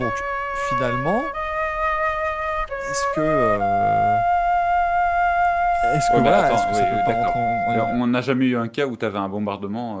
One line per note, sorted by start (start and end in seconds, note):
0.00 1.33 C#5
1.33 2.66 D#5
2.69 3.13 C#5
3.13 3.58 D#5
3.58 7.99 F5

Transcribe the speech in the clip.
Donc finalement, est-ce que est-ce que Ouais, mais voilà, attends, est-ce que ça oui, peut oui, pas d'accord. rentrer en, en- Et On n'a jamais eu un cas où tu avais un bombardement